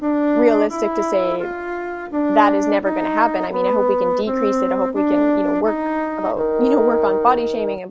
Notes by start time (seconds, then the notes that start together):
0.00 D4
0.69 E4
1.39 F4
2.11 D4
2.83 D#4
3.51 B3
4.26 C4
4.93 D4
5.63 D#4
6.36 D#3